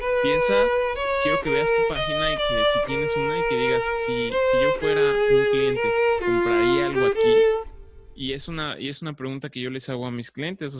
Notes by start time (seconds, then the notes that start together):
0.00 B4
0.95 C#5
1.44 A#4
1.94 D#5
2.37 D5
2.87 A#4
4.30 C5
4.81 G#4
5.75 A#4
6.21 F4
6.94 G4
7.15 A4